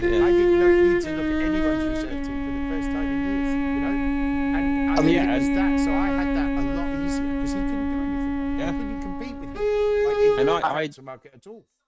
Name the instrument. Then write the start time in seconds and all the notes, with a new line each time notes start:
viola
0.00 F4
1.03 D#4
2.09 C#4
9.55 G#4